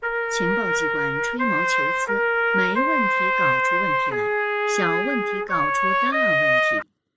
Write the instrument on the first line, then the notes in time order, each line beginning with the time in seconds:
trumpet
0.02 A#4
1.38 C5
2.07 A#4
2.75 C5
4.11 G#4
5.49 C#5
6.11 D#5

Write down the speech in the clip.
情报机关吹毛求疵，没问题搞出问题来，小问题搞出大问题，